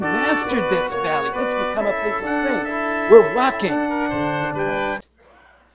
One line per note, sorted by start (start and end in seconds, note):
0.00 0.45 D4
0.00 1.77 F#4
0.00 0.46 A4
0.00 0.89 D5
0.46 0.90 B3
0.46 0.90 B4
0.90 1.33 A#3
0.90 1.32 C#5
0.90 1.35 C#5
1.32 1.76 B3
1.32 1.76 B4
1.32 1.78 D5
1.76 2.21 C#4
1.76 2.22 E4
1.76 3.89 A4
1.76 2.23 E5
2.21 3.10 D4
2.21 2.67 D4
2.21 2.64 F#5
2.64 3.67 E4
2.64 3.64 E5
3.10 3.65 C#4
3.65 4.10 D4
3.65 5.00 D4
3.65 4.56 F#5
3.89 4.09 A#4
4.09 4.54 D3
4.09 4.53 C5
4.54 4.99 G3
4.54 4.98 B4
4.54 5.00 G5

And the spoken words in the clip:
mastered this valley. It's become a place of springs. We're walking in Christ.